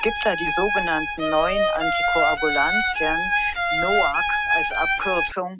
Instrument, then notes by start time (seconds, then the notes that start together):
violin
0.00 G#5
1.19 D#5
1.80 F5
2.36 F#5
2.95 G#5
3.55 F5
4.13 G#5
4.70 G5
5.01 G#5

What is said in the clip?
gibt da die sogenannten neuen Antikoagulantien, NOAC als Abkürzung.